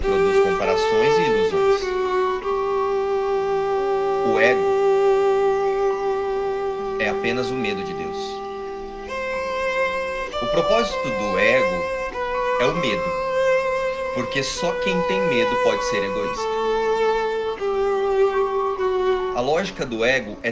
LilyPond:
\new Staff \with { instrumentName = "violin" } { \time 4/4 \tempo 4 = 99 g'4 a'4. g'8 fis'4 | g'1~ | g'1~ | g'2. c''4~ |
c''4 d''4 c''2 | b'4 c''2. | b'2. a'4~ | a'4 g'2 fis'4 | }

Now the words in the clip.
produz comparações e ilusões. O ego é apenas o medo de Deus. O propósito do ego é o medo, porque só quem tem medo pode ser egoísta. A lógica do ego é